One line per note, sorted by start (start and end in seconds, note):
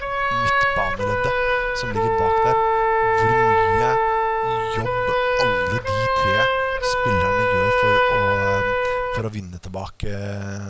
0.00 0.97 C#5
0.98 1.94 B4
1.94 4.84 A4
4.84 5.81 B4
5.84 6.80 C5
6.81 9.22 B4